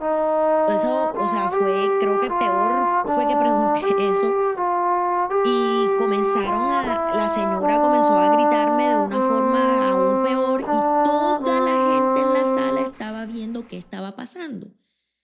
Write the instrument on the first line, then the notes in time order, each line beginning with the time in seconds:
trombone
0.00 D#4
1.15 F4
1.51 G4
2.29 F4
3.07 D4
3.81 G4
4.56 F4
5.30 G4
6.46 F4
6.85 E4
7.60 D4
9.10 C4
10.66 D4
11.40 C4